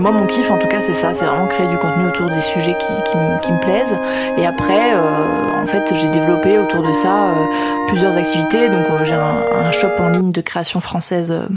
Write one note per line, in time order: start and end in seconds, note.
0.00 1.14 C4
0.00 1.14 D#4
0.00 2.26 G#4
0.00 1.16 D#5
1.14 2.27 C#4
1.14 3.41 C#4
1.14 2.27 F5
2.27 4.54 D#4
2.27 3.40 A#4
2.27 3.41 G5
3.40 4.57 C4
3.40 4.53 C5
3.40 5.66 G#5
4.54 5.70 D4
4.54 5.65 F4
4.54 8.50 A#4
5.65 6.79 D#4
5.65 6.83 D#4
5.65 6.79 G5
6.82 7.95 D4
6.82 7.96 F4
6.82 7.95 A#5
7.95 9.08 D#4
7.95 8.53 D#4
7.95 9.06 G5
8.50 9.65 A#4
8.50 9.07 D#5
9.06 10.21 A#3
9.06 10.21 D5
9.06 10.20 F5
9.65 10.21 G#4